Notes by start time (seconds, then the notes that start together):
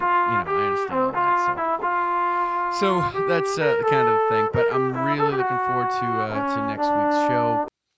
0.00 F4
0.46 G4
0.90 C4
1.14 F4
1.56 E4
1.82 F4
3.14 G4
3.60 A#4
3.83 A4
4.53 A#4
4.71 G4
4.94 E4
5.18 A4
5.31 G4
5.38 F#4
6.32 C#4
6.77 D4